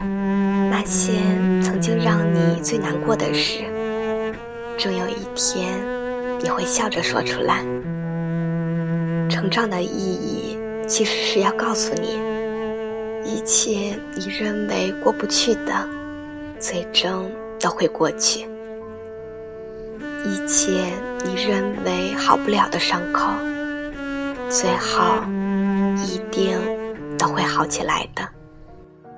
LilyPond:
\new Staff \with { instrumentName = "cello" } { \time 4/4 \tempo 4 = 69 g4 fis4 e4 d4 | a4 ais4 b2 | b,4 e2 a4~ | a1 |
d'2. a4~ | a2. d'4 | b4 cis'4 d'4. cis'8 | b8 a8 g4 a4 d4 | }